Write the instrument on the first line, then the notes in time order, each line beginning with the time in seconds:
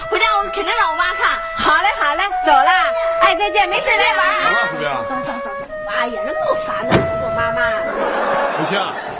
flute
0.00 E5
2.27 F#5
2.83 E5
3.41 D#5
4.52 C#5
5.68 D#5
6.80 E5
7.94 C#5